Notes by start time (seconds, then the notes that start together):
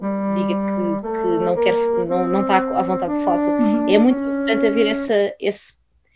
0.00 G3
1.02 A3
1.54 A#3
2.07 C4
3.06 D4
4.07 C#4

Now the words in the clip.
diga que, que não quer, não, não está à vontade de falar sobre. Uhum. É muito importante haver essa, esse,